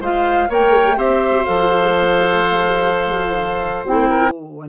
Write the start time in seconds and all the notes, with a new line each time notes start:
0.00 G#3 F4 C5 F5
0.48 A#3 A#4 C#5 G5
0.96 C4 G4 C5 E5
1.44 F3 A4 F5
3.85 C4 E4 G5
4.09 A#4